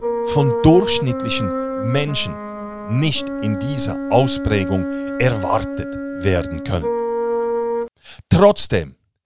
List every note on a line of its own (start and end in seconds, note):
0.00 1.05 A#3
1.05 2.05 C4
2.05 3.11 G#3
3.13 6.81 C#4
6.81 7.86 A#3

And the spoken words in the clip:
von durchschnittlichen Menschen nicht in dieser Ausprägung erwartet werden können. Trotzdem